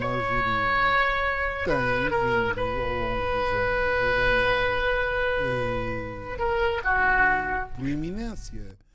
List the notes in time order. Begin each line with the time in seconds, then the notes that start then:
0.00 C#5
1.68 B4
2.10 A#4
2.56 B4
6.39 A#4
6.84 F#4